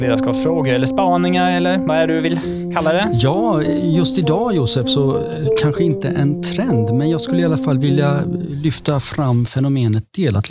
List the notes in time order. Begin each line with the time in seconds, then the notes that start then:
0.00 C4
2.41 F3
3.04 F4
3.32 E4
3.63 D4
3.92 C4
4.22 A#3
4.82 C4
5.10 A#3
5.43 A3
5.74 G3
6.04 F3
6.67 A#3
7.26 C4
7.85 F3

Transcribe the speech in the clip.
ledarskapsfrågor eller spaningar eller vad är det du vill kalla det? Ja, just idag Josef så eh, kanske inte en trend, men jag skulle i alla fall vilja lyfta fram fenomenet delat